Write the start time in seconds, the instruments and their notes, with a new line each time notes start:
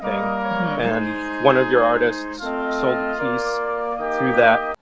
0.00 bassoon G3, clarinet A#3, oboe A#4, flute D#5
0.42 flute C#5
0.79 bassoon G#3, clarinet D#4, oboe G#4, flute C5
2.37 bassoon A3, clarinet C4, oboe F4, flute D#5
3.16 clarinet A#3, bassoon A#3, flute D5
3.96 bassoon D#3, oboe G4, flute D#5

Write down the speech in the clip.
thing, Mhm. and one of your artists sold a piece through that